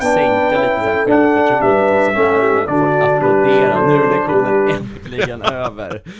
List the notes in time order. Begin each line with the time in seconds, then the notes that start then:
0.00 B3 D4 B4 G5
0.53 C#4 E4
0.80 A4
1.04 D4 F#5
1.61 G3 B4 E5
2.13 A3 C#4 A4
2.39 G4
2.66 D3 D4 F#4 D5
3.20 G3 G4 B4
3.72 F#3 A4 C5
4.27 G3 G4 B4